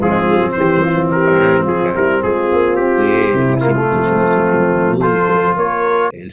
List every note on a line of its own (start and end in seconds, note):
0.00 0.54 F3
0.00 3.60 C4
0.00 0.55 F4
0.00 0.52 G#4
0.52 1.67 E3
0.52 1.07 C5
0.58 0.83 G4
0.83 1.11 F4
1.11 1.64 G4
1.11 1.67 A#4
1.64 1.95 F3
1.64 1.91 F4
1.64 1.94 G#4
1.94 2.23 G3
1.94 2.22 E4
1.94 2.22 A#4
2.22 2.51 G#3
2.22 3.30 F4
2.22 2.76 G#4
2.52 2.78 A#3
2.76 3.32 C4
2.76 3.59 G4
3.30 3.88 C3
3.30 3.86 E4
3.60 3.74 A#3
3.60 4.99 F4
3.75 5.00 A3
3.90 5.56 F3
3.90 5.00 C4
5.00 6.11 F4
5.00 5.55 A4
5.00 5.56 C5
5.56 6.11 A#3
5.56 6.11 A#4
5.56 6.11 C#5